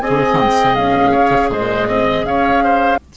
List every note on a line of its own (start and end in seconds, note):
0.00 0.75 C4
0.00 2.98 G#4
0.00 1.11 D#5
0.00 0.38 G#5
0.39 0.75 G5
0.75 1.51 C#4
0.75 1.50 F5
1.11 1.48 C#5
1.51 1.87 G#3
1.51 1.87 C5
1.51 2.25 D#5
1.87 2.24 C4
1.87 2.25 D#5
2.24 2.98 C#4
2.24 2.63 C#5
2.24 2.98 F5
2.63 2.98 C5